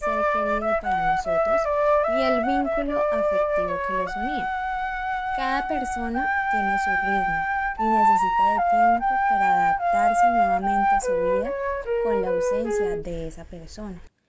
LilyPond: \new Staff \with { instrumentName = "flute" } { \time 4/4 \tempo 4 = 147 d''4. e''8 fis''4 e''4 | d''4 e''4 fis''8 e''8 d''4~ | d''4 cis''4 fis''2~ | fis''2. g''4~ |
g''2. a''4 | ais''4 f''4 g''2 | f''2 g''4 b'4 | cis''4 ais'4 b'4 gis'4 | }